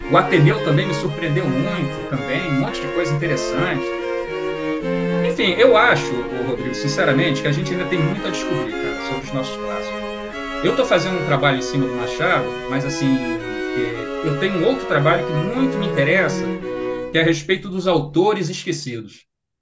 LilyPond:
<<
  \new Staff \with { instrumentName = "violin" } { \time 4/4 \tempo 4 = 112 ais'4 c''8 cis''8 dis''2 | f''4 cis''4 dis''4 cis''8 c''8 | cis''4 c''4 ais'2~ | ais'16 c''2 cis''4 dis''8.~ |
dis''16 f''4 dis''2 e''8.~ | e''16 fis''4 dis''2~ dis''8. | gis''4 fis''4 e''2 | dis''4 cis''2 b'4 | }
  \new Staff \with { instrumentName = "violin" } { \time 4/4 f'8 g'8 gis'8 ais'8 c''2 | cis''4 f'4 c''4 ais'4~ | ais'4 a'4 f'4.~ f'16 g'16~ | g'16 gis'2 fis'8 f'8 dis'8.~ |
dis'16 gis'8 ais'8 c''2 cis''8.~ | cis''4~ cis''16 b'2~ b'8.~ | b'2 cis''2 | b'2 ais'4 fis'4 | }
  \new Staff \with { instrumentName = "viola" } { \time 4/4 cis'4 dis'4 gis'2~ | gis'4 ais'4 f'2 | fis'8 dis'8 c'8 cis'16 dis'16 cis'2~ | cis'16 dis'2 cis'4 gis'8 fis'16~ |
fis'16 f'8 g'8 gis'2~ gis'8.~ | gis'16 fis'2.~ fis'8. | e'4 fis'4 gis'4 fis'4~ | fis'4 gis'4 fis'8 e'8 dis'4 | }
  \new Staff \with { instrumentName = "cello" } { \time 4/4 ais4 gis4. fis8 f8 dis8 | cis8 cis'8 c'8 ais8 a4 ais4 | dis4 f4 ais,4~ ais,16 ais8.~ | ais16 gis2 ais4 c'8.~ |
c'16 cis'4 gis2 cis'8.~ | cis'16 ais4 b2~ b8. | e'4 dis'4 cis'4 ais4 | b4 e4 fis4 b,4 | }
>>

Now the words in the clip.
o Ateneu também me surpreendeu muito, também um monte de coisa interessante. É... Enfim, eu acho, Rodrigo, sinceramente, que a gente ainda tem muito a descobrir, cara, sobre os nossos clássicos. Eu estou fazendo um trabalho em cima do Machado, mas assim, é, eu tenho um outro trabalho que muito me interessa, que é a respeito dos autores esquecidos.